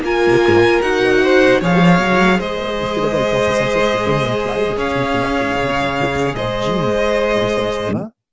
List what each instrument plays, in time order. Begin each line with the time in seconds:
0.00 cello A#3, viola F4, violin A#4 G#5
0.81 cello D#4, viola F#4, violin F#5
1.22 violin C5
1.61 cello F3, viola G#4, violin C#5 F5
1.99 cello F#3
2.38 cello G#3, violin C5 D#5
4.76 cello C#4, violin C#5 F5
5.55 cello C#3
6.35 cello G#3, violin C5 D#5